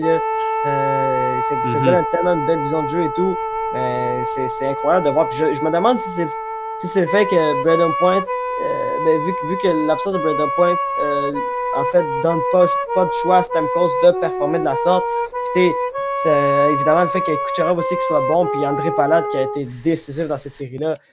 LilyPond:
\new Staff \with { instrumentName = "saxophone" } { \time 4/4 \tempo 4 = 98 a'1~ | a'1~ | a'2.~ a'8 b'8~ | b'8 cis''4 b'2~ b'8~ |
b'8 cis''2 b'4 ais'8 | b'8 cis''8 ais'4 b'4 fis'4 | ais'4 b'4 cis''2~ | cis''4 c''4 gis'2 | }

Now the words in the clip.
Là. Euh, c'est mm -hmm. a tellement une belle vision de jeu et tout. Mais c'est incroyable de voir. Puis je, me demande si c'est si le fait que Braden Point, ben, vu, vu, que l'absence de Braden Point, en fait, donne pas, pas de choix à Stamkos de performer de la sorte. Puis c'est évidemment le fait qu'il y ait Kucherov aussi qui soit bon, puis André Palade qui a été décisif dans cette série-là.